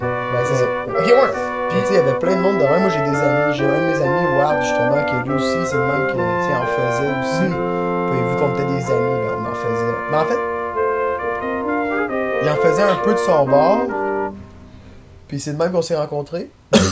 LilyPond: <<
  \new Staff \with { instrumentName = "trumpet" } { \time 4/4 \tempo 4 = 134 d''2 e''4 d''4~ | d''4 e''2 f''4 | g''4 a''4 g''4 f''8. e''16~ | e''8. f''4 a''4 g''4~ g''16~ |
g''8. f''2.~ f''16~ | f''4 d''2. | c''4 d''8 dis''8 f''4 dis''4 | f''8 dis''8 d''4 c''4 ais'4 | }
  \new Staff \with { instrumentName = "horn" } { \time 4/4 b'2 cis''4 b'4~ | b'4 g'4 e''4 d''4 | c''2 d''4.~ d''16 c''16~ | c''2~ c''8. d''4 c''16~ |
c''8. a'2. c''16~ | c''4 ais'2. | c''4 ais'2 c''4~ | c''4 ais'4 g'2 | }
  \new Staff \with { instrumentName = "trombone" } { \time 4/4 fis'2 g'4 fis'4~ | fis'4 e'4 a'2 | g'4 f'4 d'4.~ d'16 g'16~ | g'8. c'4 f'2 e'16~ |
e'8. c'2. f'16~ | f'1~ | f'2~ f'8 g'16 gis'16 g'4 | f'2 dis'4 d'4 | }
  \new Staff \with { instrumentName = "tuba" } { \time 4/4 b,4 b4 ais4 b4~ | b4 c'4 cis'4 d'4 | e'4 f'4 b4.~ b16 c'16~ | c'8. a8 g8 f4 ais4 c'16~ |
c'8. f2. a16~ | a4 ais2. | a4 ais8 c'8 d'4 c'8 ais8 | a4 ais4 c'4 g4 | }
>>